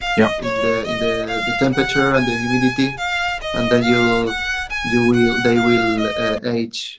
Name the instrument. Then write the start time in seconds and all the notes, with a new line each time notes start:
violin
0.01 F5
0.20 D#5
0.42 C#5
0.84 D#5
1.27 F5
1.72 F#5
2.13 G#5
2.97 F5
3.41 D#5
3.81 F5
4.26 F#5
4.69 G#5
5.13 F#5
5.55 F5
5.97 D#5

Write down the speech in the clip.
Yeah. In the in the, the temperature and the humidity, and then you you will they will uh, age.